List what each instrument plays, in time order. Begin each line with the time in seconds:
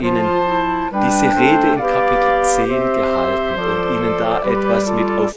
0.00 bassoon F3, clarinet F4, oboe C5, flute A5
0.46 clarinet E4
0.91 bassoon G3, clarinet D4, oboe B4, flute G5
1.34 bassoon A3, oboe C5
1.75 bassoon B3, clarinet G4, oboe D5, flute F5
2.67 bassoon C4, oboe C5, flute E5
3.54 bassoon F3, clarinet A4, flute D5
4.42 bassoon G3, clarinet G4, oboe B4
4.85 clarinet F4, oboe A4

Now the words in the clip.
ihnen diese Rede in Kapitel 10 gehalten und ihnen da etwas mit auf